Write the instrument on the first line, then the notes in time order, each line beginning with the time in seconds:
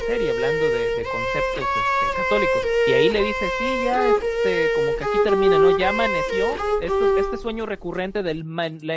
viola
0.00 A#4
1.04 C5
1.61 C#5
2.13 C5
2.63 A#4
3.17 C5
3.94 G#4
4.21 A#4
5.01 G#4
5.28 G4
5.80 C5
6.29 A#4
6.57 G#4
6.87 G4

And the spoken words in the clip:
serie, hablando de, de, conceptos este católicos. Y ahí le dice, sí, ya este, como que aquí termina, ¿no? Ya amaneció, estos, este sueño recurrente de la